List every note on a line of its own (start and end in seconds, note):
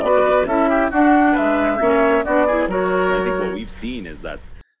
0.00 0.45 B3
0.00 0.47 F#4
0.00 0.47 B4
0.00 0.44 D5
0.45 0.89 C#4
0.45 0.91 E4
0.45 0.69 A4
0.45 0.91 E5
0.69 0.90 G4
0.90 1.36 D4
0.90 1.79 D4
0.90 1.32 F#4
0.90 1.36 F#5
1.32 1.76 B4
1.32 2.24 E5
1.38 1.79 G#3
1.79 2.24 A#3
1.79 2.24 C#4
1.79 2.24 C#5
2.24 2.67 B3
2.24 2.47 D4
2.24 2.46 F#4
2.24 2.68 D5
2.46 2.69 E4
2.46 2.68 G#4
2.67 3.56 F#3
2.67 3.58 F#4
2.67 3.58 A#4
2.67 3.61 C#5